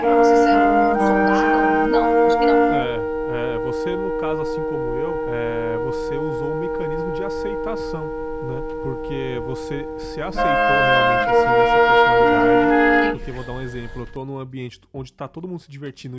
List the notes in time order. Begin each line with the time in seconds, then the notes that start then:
0.00 A#3 D4 A#4 F5
0.51 G#3
0.94 G3 D#4 G5
1.41 G#3
1.90 A#3 F5
2.38 D4
2.82 D#3 D#4 G5
10.33 G#3 C5 F5
11.26 A#3 A#4
12.22 D4
12.69 G#4